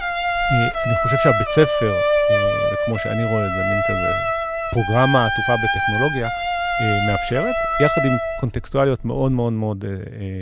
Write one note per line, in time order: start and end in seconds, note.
0.00 0.73 F5
0.73 1.46 E5
1.46 2.92 D5
2.94 4.76 E5
4.76 6.22 G5
6.23 7.33 F5
7.34 8.43 E5